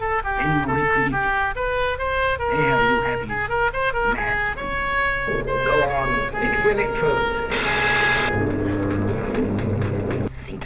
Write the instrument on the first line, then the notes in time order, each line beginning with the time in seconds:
oboe
0.00 A4
0.24 G4
0.67 A4
1.11 G4
1.55 B4
1.98 C5
2.38 A#4
3.28 G#4
3.49 A#4
3.73 C5
3.93 A#4
4.16 G#4
4.56 C#5
5.46 C5
5.88 C#5
6.32 G#4
6.76 A#4
7.63 G#4